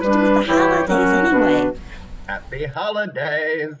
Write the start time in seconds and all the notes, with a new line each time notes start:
0.00 G3 B4
0.06 D4
0.44 E3 E4 G4 C#5
0.86 F#3 C#4 F#4 A#4
1.30 B2 D4 B4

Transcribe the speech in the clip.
to do with the holidays, anyway? Happy holidays!